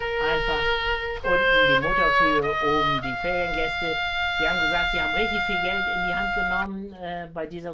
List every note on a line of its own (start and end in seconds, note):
0.00 1.19 A#4
1.23 1.81 C5
1.81 2.41 C#5
2.42 3.02 D#5
3.02 6.65 F5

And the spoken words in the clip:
Einfach unten die Mutterkühe, oben die Feriengäste. Sie haben gesagt, Sie haben richtig viel Geld in die Hand genommen äh, bei dieser